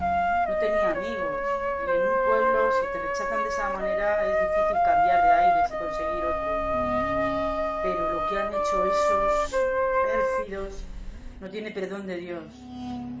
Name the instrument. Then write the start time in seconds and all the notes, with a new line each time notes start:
flute
0.00 F5
0.45 D#5
0.93 C#5
1.87 C5
2.81 C#5
3.78 D#5
4.73 F5
5.69 D#5
8.52 D5
9.52 C5